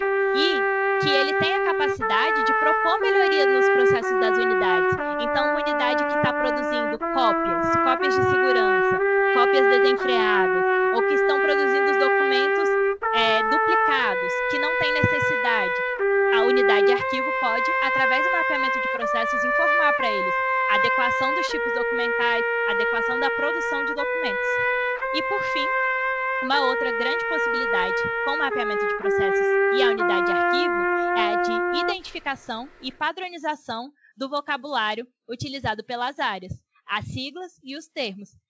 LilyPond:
\new Staff \with { instrumentName = "trumpet" } { \time 4/4 \tempo 4 = 60 g'2 a'4 g'4 | fis'4 d'2 e'4 | fis'4 g'4 fis'4 g'4~ | g'4 a'4 b'2 |
g'4 c''2 d''4 | c''4. ais'2~ ais'8 | b'4 c''4. ais'4.~ | ais'8 gis'8 g'4 f'2 | }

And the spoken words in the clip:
e que ele tenha a capacidade de propor melhoria nos processos das unidades. Então, uma unidade que está produzindo cópias, cópias de segurança, cópias desenfreadas, ou que estão produzindo os documentos é, duplicados, que não tem necessidade, a unidade de arquivo pode, através do mapeamento de processos, informar para eles a adequação dos tipos documentais, a adequação da produção de documentos. E, por fim, uma outra grande possibilidade com o mapeamento de processos e a unidade de arquivo é a de identificação e padronização do vocabulário utilizado pelas áreas, as siglas e os termos,